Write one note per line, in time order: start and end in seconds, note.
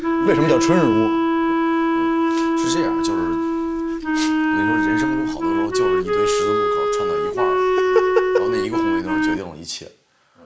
0.00 4.00 E4
4.01 5.35 D#4
5.37 5.68 E4
5.68 6.02 F#4
6.04 7.34 G#4
7.34 8.67 F#4
8.68 9.02 E4
9.04 9.37 D#4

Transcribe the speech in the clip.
为什么叫春日屋？是这样，就是我跟你说，人生中好多时候就是一堆十字路口串到一块儿了，然后那一个红绿灯决定了一切。